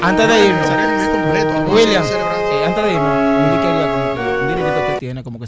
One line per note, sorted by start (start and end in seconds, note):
0.00 1.24 D#4
0.00 2.08 D#4
0.00 1.67 A#4
0.00 1.68 G5
1.24 1.65 D#3
1.66 2.91 G#3
1.66 2.92 C5
1.66 2.92 D#5
2.08 4.17 G#4
2.92 4.16 C#4
2.92 4.57 C#5
2.92 4.15 E5
4.15 4.57 A#3
4.15 4.99 F#4
4.15 4.57 F#5
4.57 4.99 B3
4.57 4.99 B4
4.57 4.99 D5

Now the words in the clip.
antes de el irnos. aniversario es el mes completo. Vamos a William, seguir celebrando. eh, antes de irnos, Willy quería como que un dinerito que él tiene, como que